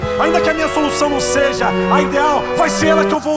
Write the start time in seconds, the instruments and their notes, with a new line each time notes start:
0.00 cello G#3, viola G#4, violin B4 E5
0.51 cello A#3, viola F#4, violin C#5
1.06 cello B3, violin B4 D5
1.57 cello F#3, violin A#4 C#5
2.09 cello B3, violin B4 D5
2.64 cello G3, viola G4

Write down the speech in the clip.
ainda que a minha solução não seja a ideal, vai ser ela que eu vou